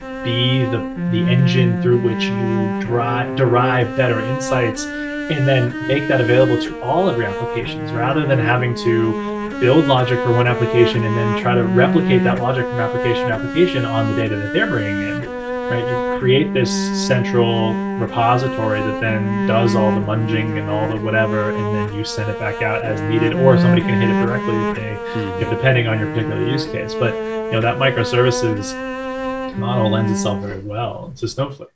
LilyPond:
\new Staff \with { instrumentName = "cello" } { \time 4/4 \tempo 4 = 63 c'4 f4 g4 c4 | c'4 d'4 dis'4 ais4 | dis4 gis4 cis'8 b8 a8 gis8 | fis4 b4 cis'4 d'4 |
b4 g2 c'4 | g4 dis4 gis4 ais4 | dis8 f8 g8 gis8 ais4 dis4 | a4 b4 c'4 g4 | }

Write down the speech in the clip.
be the the engine through which you derive derive better insights and then make that available to all of your applications rather than having to build logic for one application and then try to replicate that logic from application to application on the data that they're bringing in right? You create this central repository that then does all the munging and all the whatever and then you send it back out as needed or somebody can hit it directly if they mm-hmm. you know, depending on your particular use case. But you know that microservices model lends itself very well to snowflake.